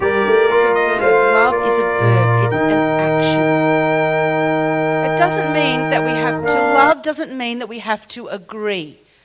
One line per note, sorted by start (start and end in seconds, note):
0.00 0.24 G3
0.00 0.48 G4
0.00 1.00 A#4
0.00 0.74 D5
0.26 0.50 A3
0.50 1.01 A#3
0.50 2.52 F4
0.74 0.99 D#5
1.00 1.49 A3
1.00 1.50 C5
1.00 1.50 F5
1.49 1.99 A#3
1.49 6.92 A#4
1.49 2.51 D5
2.00 2.50 A#2
2.51 6.39 D#3
2.51 6.43 D#4
2.51 6.41 G5
6.39 6.90 A#3
6.39 6.92 D4
6.39 6.92 F5